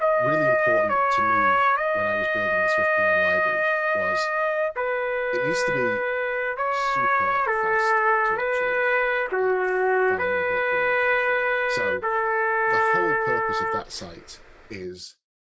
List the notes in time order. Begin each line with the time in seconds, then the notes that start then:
0.00 D#5
0.89 C#5
1.76 D#5
4.76 B4
6.57 C#5
7.47 A4
8.37 B4
9.32 F#4
10.18 B4
12.02 A4